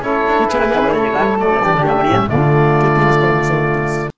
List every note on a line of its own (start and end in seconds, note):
0.00 0.23 C#4
0.00 1.38 E4
0.00 0.49 A4
0.00 0.47 C#5
0.26 0.48 D4
0.47 0.91 E4
0.47 0.95 G#4
0.47 0.92 B4
0.91 1.14 A3
0.91 1.63 A4
0.91 1.37 C#5
1.17 1.39 G3
1.38 1.62 F#3
1.38 1.61 A3
1.38 1.85 D5
1.63 1.74 E3
1.63 2.07 D4
1.63 1.74 G4
1.74 1.82 D3
1.74 1.80 F#4
1.74 2.25 G4
1.82 2.05 A3
1.82 2.29 E5
2.07 2.29 A2
2.07 2.29 C#4
2.29 4.10 D3
2.29 4.10 A3
2.29 4.10 F4
2.29 4.10 D5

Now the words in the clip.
Me acaba Picharellano, de llegar, la estoy abriendo ¿qué tienes para nosotros?